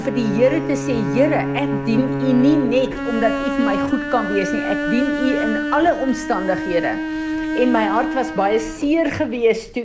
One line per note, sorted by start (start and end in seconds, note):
0.00 2.90 C#3
2.95 3.88 C#4
3.88 5.82 D4
5.86 8.76 D#4